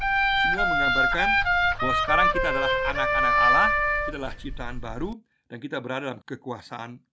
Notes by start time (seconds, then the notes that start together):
0.00 G5
0.57 F5
1.17 G5
1.44 F5
1.78 D#5
2.07 D5
2.34 C5
2.94 D5